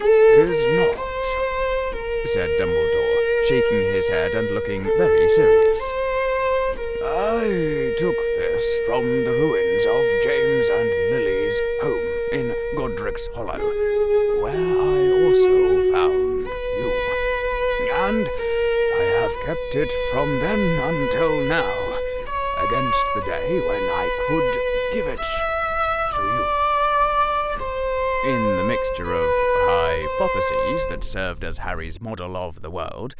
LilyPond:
\new Staff \with { instrumentName = "viola" } { \time 4/4 \tempo 4 = 62 a'8 ais'8 c''4 ais'2~ | ais'4 a'4 c''4 ais'4~ | ais'1~ | ais'2 gis'4 fis'4~ |
fis'4 b'2 ais'4 | b'2. cis''4 | b'2 e''4 d''4~ | d''8 c''4. b'4 c''4 | }